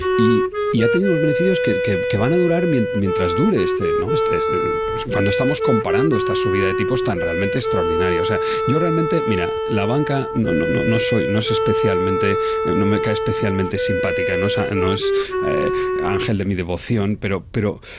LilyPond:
\new Staff \with { instrumentName = "clarinet" } { \time 4/4 \tempo 4 = 118 fis'4 gis'8 ais'8 b'2~ | b'2 a'4 fis'8 gis'8 | a'2 b'4 a'8 g'8 | fis'2 b'4 a'4~ |
a'1~ | a'8 b'2 a'4.~ | a'2. b'4~ | b'4 a'8 g'8 fis'2 | }